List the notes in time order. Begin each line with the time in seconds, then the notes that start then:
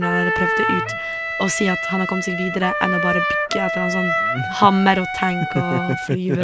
0.01 A4
0.85 E5
2.61 D5
3.49 E5
4.35 F#5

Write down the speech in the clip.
når han hadde prøvd det ut, og si at han har kommet seg videre, enn å bare bygge et eller annet sånn hammer og tank og flyve.